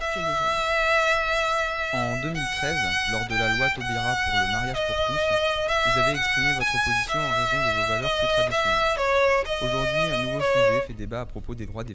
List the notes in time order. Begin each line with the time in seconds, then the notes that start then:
0.00 E5
2.34 F#5
3.29 G5
3.80 F#5
4.73 D#5
5.68 E5
6.14 F#5
6.60 G#5
7.08 E5
8.01 D#5
8.51 E5
8.97 C#5
9.45 D#5
10.39 C#5